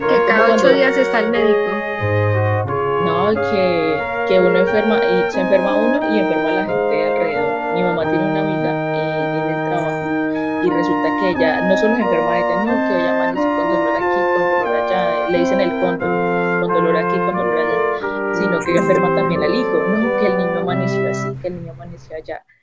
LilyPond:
<<
  \new Staff \with { instrumentName = "trumpet" } { \time 4/4 \tempo 4 = 90 cis''4 fis''4 dis''2 | cis''4 f''2 g''4 | gis''4 g''4 f''2 | g''2.~ g''8 gis''8 |
ais''4 gis''4 ais''4 a''4 | ais''4 a''4 g''2 | f''4 c''4 d''4 ais'4 | c''4 d''2 e''4 | }
  \new Staff \with { instrumentName = "horn" } { \time 4/4 ais'8 c''8 cis''2 c''4 | gis'4 cis''2. | c''4 ais'4 c''4 ais'4~ | ais'1~ |
ais'4 dis''4 d''4 dis''4 | d''4 c''4 d''4 c''8 ais'8 | a'2 ais'4 d'4 | g'4 a'4 g'2 | }
  \new Staff \with { instrumentName = "trombone" } { \time 4/4 f'4 ais'4 gis'4. fis'8 | f'4 gis'4 ais'2 | dis'2. d'4 | dis'1 |
f'4 dis'4 f'4 c''4 | f'2. e'4 | c'4 f'2 g'4 | c'2 b4 g4 | }
  \new Staff \with { instrumentName = "tuba" } { \time 4/4 ais4 fis4 gis4 gis,4 | cis4 cis'4 ais8 gis8 ais4 | c'8 d'8 dis'4 gis4 ais4 | dis2. dis'4 |
d'4 c'4 ais4 c'4 | d'8 e'8 f'4 ais4 c'4 | f2 ais8 a8 g8 f8 | e4 fis4 g4 c4 | }
>>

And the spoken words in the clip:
¿no? Que cada ocho días está el médico. No, que, que, uno enferma y se enferma uno y enferma a la gente alrededor. Mi mamá tiene una amiga en el trabajo y resulta que ella no solo se enferma a ella, no, que hoy amanecí con dolor aquí, con dolor allá, le dicen el cóndor, con dolor aquí, con dolor allá sino que enferma también al hijo, no, que el niño amaneció así, que el niño amaneció allá.